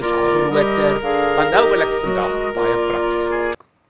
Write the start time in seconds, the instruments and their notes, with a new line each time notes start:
0.00 bassoon A#3, clarinet F4, oboe A#4, flute D5
0.49 bassoon G3, clarinet G4, flute D#5
1.01 bassoon D3, clarinet G#4, flute F5
1.50 bassoon D#3, clarinet G4, flute D#5
2.01 bassoon F#3, clarinet F#4
2.28 bassoon G#3
2.54 bassoon A#3, clarinet F4, flute D5
3.30 oboe G#4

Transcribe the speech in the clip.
is groter. Maar nou wil ek vandag baie prakties raak.